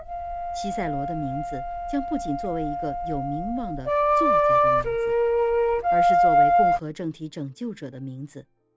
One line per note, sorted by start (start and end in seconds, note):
0.00 3.85 F5
3.85 4.82 D5
4.84 5.81 A#4
5.82 6.78 F5